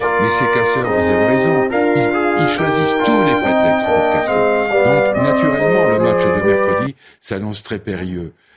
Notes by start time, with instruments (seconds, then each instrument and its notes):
0.00 tuba A#3, trombone F4, horn A#4, trumpet D5
0.83 tuba C4, trombone D#4, horn G#4, trumpet D#5
1.28 horn G4
1.69 tuba D4, horn F4, trombone A#4, trumpet F5
2.13 trombone G#4
2.56 tuba D#4, trombone G4, horn A#4, trumpet G5
2.99 tuba D4, trombone F4
3.42 tuba C4, trombone D#4, horn D#5
3.82 tuba A#3, trombone D4
4.25 tuba G#3, trombone C4, trumpet F5
4.70 tuba G3, trombone B3, horn D5
5.14 tuba C4, trombone C4, trumpet D#5
5.57 tuba G#3, trombone D#4, horn C5
5.96 tuba F3, trombone G#4, trumpet D5
6.40 tuba G3, trombone G4, horn B4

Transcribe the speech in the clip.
mais ces casseurs, vous avez raison, ils, ils choisissent tous les prétextes pour casser. Donc, naturellement, le match de mercredi s'annonce très périlleux.